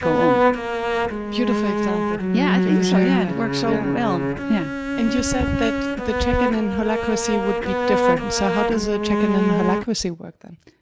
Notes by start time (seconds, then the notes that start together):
0.00 B3
0.54 A#3
1.09 G#3
2.18 F#3
3.27 C#3
4.37 C#4
5.98 B3
6.53 A#3
7.64 B3
8.17 A#3
8.72 G#3